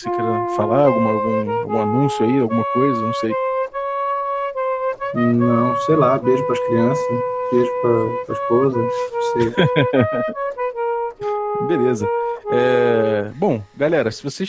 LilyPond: \new Staff \with { instrumentName = "saxophone" } { \time 4/4 \tempo 4 = 145 f'2 c''4. ais'8 | gis'2 cis''2 | c''4 cis''2 c''4 | cis''8 dis''8 cis''2 b'4~ |
b'1 | cis''4 b'4 ais'4 b'4 | dis''4 cis''8 b'8 ais'4 gis'4~ | gis'4 ais'4 gis'2 | }